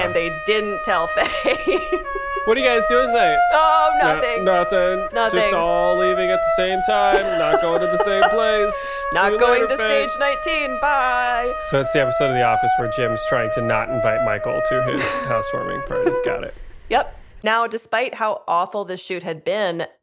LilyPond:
\new Staff \with { instrumentName = "flute" } { \time 4/4 \tempo 4 = 117 dis''1 | cis''4 dis''4 f''4 fis''4 | dis''2 cis''4 dis''4 | e''4 fis''4 e''4 dis''4~ |
dis''4 cis''4 dis''2~ | dis''2. e''4 | fis''4 dis''2 e''4 | dis''4 cis''2 b'4 | }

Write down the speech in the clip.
and they didn't tell Faye. What are you guys doing tonight? oh, No- nothing. nothing. Nothing. Just all leaving at the same time, not going to the same place. See Not going later, to Faye. stage 19. Bye. So it's the episode of The Office where Jim's trying to not invite Michael to his housewarming party. Got it. Yep. Now, despite how awful this shoot had been,